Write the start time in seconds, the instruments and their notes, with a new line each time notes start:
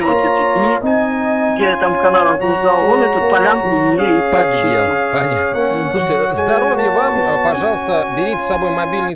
0.00 trombone F4, horn C#5, trumpet A#5
0.07 tuba A#3
0.81 tuba C4, trombone D#4, horn D#5, trumpet G#5
1.59 tuba C#4, trombone F4, horn C#5
2.38 tuba F#3, trombone F#4, trumpet A#5
2.79 tuba G#3
3.20 tuba A#3
3.63 tuba F#3
3.96 tuba C#4, trombone G#4, trumpet F5
5.54 tuba A#3, trombone C#4, trumpet F#5
5.95 tuba F#3, trombone F#4
6.35 tuba G#3, trumpet G#5
6.73 tuba A#3, trumpet A5
7.14 tuba B3
7.53 tuba C#4, trumpet G#5
8.31 trombone F4